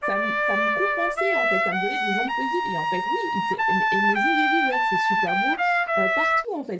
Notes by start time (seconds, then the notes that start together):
0.02 D5
1.16 E5
1.72 F#5
2.28 A#5
3.57 A5
4.15 G5
4.71 A5
5.28 G5
5.58 F5
5.87 E5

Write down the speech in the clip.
ça, me, compensait, en fait. Ça me donnait des ondes positives. Et en fait, oui, amazing everywhere. C'est super beau euh, partout, en fait.